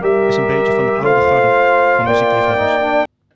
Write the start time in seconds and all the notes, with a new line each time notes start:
0.00 G3 G4 A#4 E5
1.00 A3 F4 C5 F5
2.05 A#3 D5 G5
2.56 D#4
2.81 D4